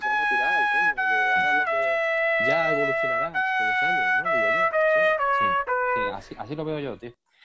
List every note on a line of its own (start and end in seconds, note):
0.00 0.94 G#5
0.96 1.65 F#5
1.65 3.31 E5
3.33 4.24 F#5
4.24 4.71 E5
4.72 5.18 D#5
5.18 5.65 C#5
5.67 6.14 B4